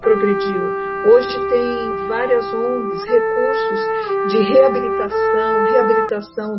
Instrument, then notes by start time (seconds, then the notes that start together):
trombone
0.02 G4
3.07 A4
4.07 G4
5.10 A4